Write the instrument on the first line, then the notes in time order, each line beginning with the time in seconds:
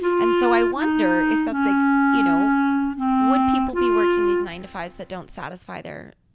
clarinet
0.00 F4
0.75 D#4
1.49 C#4
2.96 C4
3.72 F4